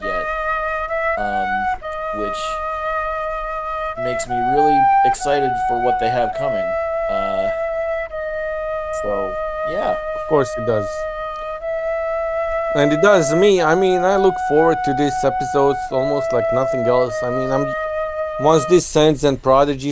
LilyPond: \new Staff \with { instrumentName = "flute" } { \time 4/4 \tempo 4 = 102 dis''4. e''8 fis''4 dis''4~ | dis''2~ dis''8. e''8 fis''8 g''16~ | g''8. fis''2 e''4~ e''16~ | e''4.~ e''16 dis''2~ dis''16~ |
dis''2.~ dis''8. e''16~ | e''2. fis''4~ | fis''2. e''4~ | e''4 dis''2. | }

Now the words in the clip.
yet. Um, which makes me really excited for what they have coming. Uh, so yeah, Of course it does. And it does me. I mean, I look forward to these episodes almost like nothing else. I mean, I'm once this Sense and Prodigy